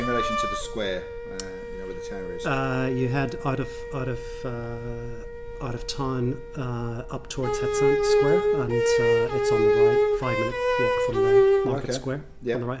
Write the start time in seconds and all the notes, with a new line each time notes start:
0.00 D5
0.61 A#4
7.43 G#4
8.69 A#4
9.28 G#4
10.23 C5
10.50 B4
11.13 G4